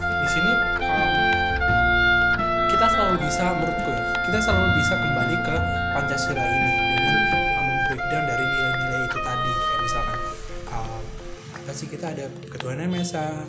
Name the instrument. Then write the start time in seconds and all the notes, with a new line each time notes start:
oboe
0.00 F5
0.80 G5
1.60 F5
2.37 E5
3.20 F5
6.35 G5
7.97 F5
9.15 D#5